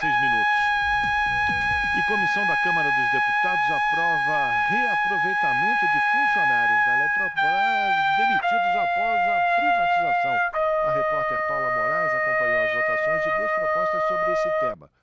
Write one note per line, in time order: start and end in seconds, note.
0.00 7.36 G#5
7.36 8.41 G5
8.42 10.53 F5
10.53 14.74 D#5